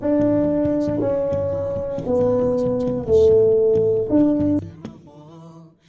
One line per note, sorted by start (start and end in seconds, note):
0.00 0.99 D4
0.99 2.01 C#4
2.06 3.06 B3
3.06 4.07 A3
4.09 4.59 D4